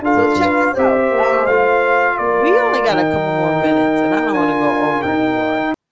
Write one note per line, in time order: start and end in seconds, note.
0.00 0.71 D4
0.00 0.75 F4
0.00 0.39 A4
0.00 0.76 F5
0.41 0.72 B4
0.72 1.10 C4
0.72 1.47 G4
0.72 2.15 C5
0.72 1.46 E5
1.10 1.46 A#3
1.46 2.17 A3
1.46 2.91 F4
1.46 2.17 F5
2.17 2.87 A#3
2.17 5.74 A#4
2.17 2.89 D5
2.87 3.59 D#3
2.87 4.33 D#4
2.87 4.33 G5
3.61 4.32 D#4
4.32 5.03 D4
4.32 5.05 F4
4.32 5.02 G#5
5.02 5.74 D#4
5.02 5.73 G5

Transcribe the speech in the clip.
So Okay. check this out. Um, we only got a couple more minutes, and I don't want to go over anymore.